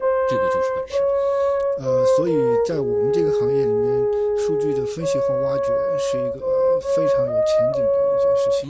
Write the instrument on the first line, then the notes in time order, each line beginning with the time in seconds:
horn
0.00 C5
0.90 C#5
1.83 C5
2.25 A#4
2.71 G#4
4.99 C#5
6.39 C5
6.82 C#5
7.27 D#5
7.72 C#5